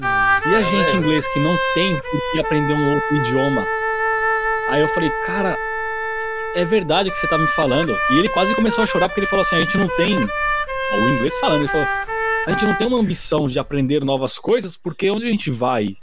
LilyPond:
\new Staff \with { instrumentName = "oboe" } { \time 4/4 \tempo 4 = 149 g'4 a'8 c''4 b'8 c''4~ | c''4 b'4 a'2~ | a'1~ | a'1~ |
a'4. d''4. c''8 d''8~ | d''8 c''4 ais'8 c''8 d''4.~ | d''8 b'8 c''8 d''4 c''4. | b'4 g'4 a'4 g'4 | }